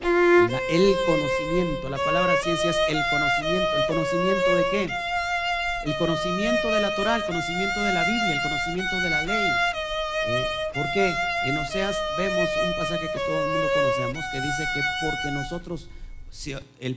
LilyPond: \new Staff \with { instrumentName = "violin" } { \time 4/4 \tempo 4 = 123 f'4 c''2. | cis''4 dis''4 f''4 dis''4 | cis''2 f''2 | dis''2. f''4~ |
f''2 fis''4 f''4 | dis''2 f''2 | dis''2. cis''4~ | cis''4 fis''2. | }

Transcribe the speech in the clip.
El, conocimiento, la palabra ciencia es el conocimiento. ¿El conocimiento de qué? El conocimiento de la Torah, el conocimiento de la Biblia, el conocimiento de la ley. Eh, ¿Por qué? En Oseas vemos un pasaje que todo el mundo conocemos que dice que porque nosotros, el